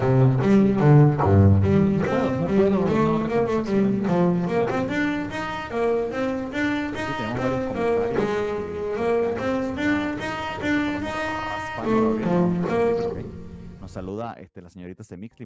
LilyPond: \new Staff \with { instrumentName = "double bass" } { \time 4/4 \tempo 4 = 147 c4 g4 d4 g,4 | g4 c'4 g4 a4 | ais8 a8 g4 f4 ais8 c'8 | d'4 dis'4 ais4 c'4 |
d'4 dis'4 c'4 ais4 | gis2 ais4 c'4 | d'4 dis'4 d'4 dis'4~ | dis'4 a4 f4 ais4 | }